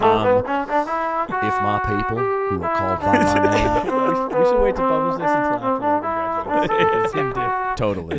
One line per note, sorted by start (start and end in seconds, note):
0.00 0.20 A3
0.22 0.44 B3
0.46 0.68 C#4
0.68 0.86 D4
0.86 1.29 E4
1.31 2.16 F#4
2.16 2.59 G4
2.62 3.00 E4
3.00 3.87 D4
3.88 4.31 C4
4.32 4.75 B3
4.76 5.19 C4
5.20 5.61 D4
5.61 5.81 C4
5.81 6.02 D4
6.02 6.45 E4
6.48 6.67 D4
6.67 7.11 A4
7.13 7.34 G4
7.35 7.78 F#4